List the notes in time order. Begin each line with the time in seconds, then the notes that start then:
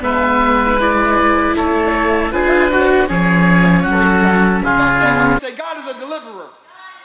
0.00 G#3 B3 B4 E5
0.79 E4 D5
1.56 A3 A4 C#5
2.31 D4 F4 G#4 B4
2.71 F#4
3.06 F3 C#4 G#4 C#5
3.82 F#3 F#4
3.91 A4
4.63 C#3 F4 G#4
5.01 B3